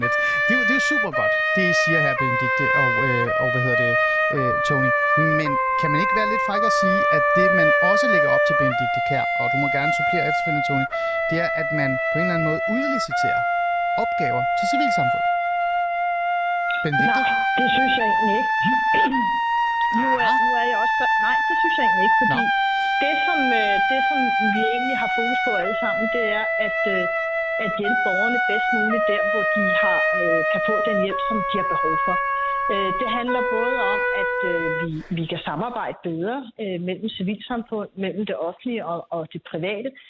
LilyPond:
\new Staff \with { instrumentName = "trumpet" } { \time 4/4 \tempo 4 = 55 d''4 dis''4 c''4 dis''4 | d''4 c''4 d''2 | f''2 e''2 | f''2.~ f''8 g''8~ |
g''8 a''4 ais''4 a''4.~ | a''8 g''2 fis''4 e''8~ | e''4. fis''4 dis''4.~ | dis''8 cis''2 b'4. | }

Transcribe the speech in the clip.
lidt. Det det er jo super godt, det I siger her, Benedikte og, øh, og hvad hedder det, øh, Tony. Men kan man ikke være lidt fræk at sige, at det, man også lægger op til Benedikte Kær, og du må gerne supplere efterfølgende, Tony, det er, at man på en eller anden måde udliciterer opgaver til civilsamfundet? Benedikte? Nej, det synes jeg egentlig ikke. Nu er, nu er jeg også så... Nej, det synes jeg egentlig ikke, fordi Nå. det som, øh, det, som vi egentlig har fokus på alle sammen, det er at, øh, at hjælpe borgerne bedst muligt der, hvor de har, øh, kan få den hjælp, som de har behov for. Det handler både om, at vi, vi kan samarbejde bedre mellem civilsamfund, mellem det offentlige og, og det private,